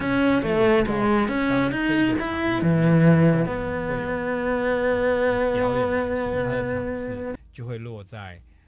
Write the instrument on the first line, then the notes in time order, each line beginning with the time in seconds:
cello
0.00 C#4
0.42 A3
0.86 G#3
1.28 C#4
1.71 D#4
2.19 E4
2.62 E3
3.46 B3